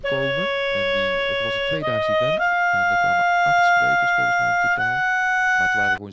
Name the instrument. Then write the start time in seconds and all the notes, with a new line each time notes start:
clarinet
0.03 C#5
1.81 D#5
2.38 F5
4.77 F#5